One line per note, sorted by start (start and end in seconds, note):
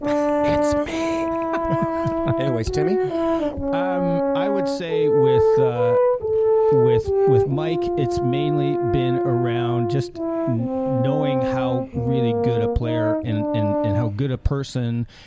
0.01 0.88 D4
0.88 2.64 E4
2.66 3.09 F#4
3.09 3.40 E4
3.40 3.51 D4
3.51 4.84 C#4
4.88 5.74 A4
5.74 6.18 B4
6.20 7.04 A4
7.04 7.48 G4
7.50 10.14 F4
10.14 10.56 E4
10.56 11.89 C4
11.92 12.80 A#3
12.80 13.24 D#4
13.26 14.14 D4